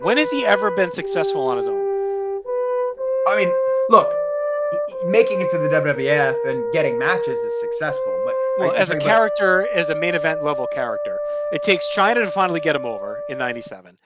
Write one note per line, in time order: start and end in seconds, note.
0.00 0.98 B4
0.99 2.45 G4
2.45 2.94 B4
2.97 3.93 C5
3.93 4.91 D5
4.91 5.90 C5
5.92 7.85 A#4
7.85 8.83 C5
8.86 13.75 D5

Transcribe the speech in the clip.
When has he ever been successful on his own? I mean, look, making it to the WWF and getting matches is successful, but Well, I- as a talking about- character, as a main event level character, it takes Chyna to finally get him over in '97.